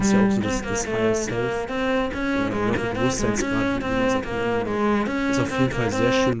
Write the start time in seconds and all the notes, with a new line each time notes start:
0.00 G3
0.43 C4
0.63 A#3
0.85 A3
1.29 A#3
1.68 C4
2.13 C#4
2.52 G#3
2.76 A#3
2.95 C4
3.17 G#3
3.40 C#4
3.81 C4
4.23 A#3
4.66 G#3
5.06 C#4
5.49 C4
5.71 A#3
5.92 C4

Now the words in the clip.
es ja auch so das, das Higher Self oder höhere Bewusstseinsgrad, wie, wie man es auch nennen mag. Ist auf jeden Fall sehr schön,